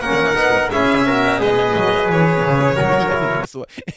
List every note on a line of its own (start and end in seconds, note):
0.00 0.35 A#3
0.00 0.35 C#4
0.00 0.71 A#4
0.00 0.69 F#5
0.35 0.70 B3
0.35 0.69 D#4
0.71 1.39 C#4
0.71 1.06 E4
0.71 1.05 G#4
0.71 1.40 E5
1.05 1.38 F#4
1.05 1.40 A#4
1.38 1.74 G#3
1.38 2.75 G#4
1.38 2.75 B4
1.38 2.10 D#5
1.76 2.09 F#3
2.09 2.43 E3
2.09 3.45 C#5
2.45 2.80 C#3
2.75 3.45 F#3
2.75 3.10 F#4
2.75 3.44 A#4
3.12 3.45 E4